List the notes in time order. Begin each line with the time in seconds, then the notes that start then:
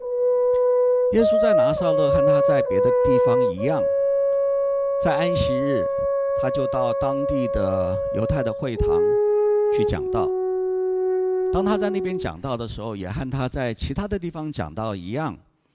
0.00 B4
1.18 D#5
1.77 C#5
2.65 B4
3.56 C#5
8.74 G#4
9.93 F#4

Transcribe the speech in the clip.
耶稣在拿撒勒和他在别的地方一样，在安息日，他就到当地的犹太的会堂。去讲道。当他在那边讲道的时候，也和他在其他的地方讲道一样，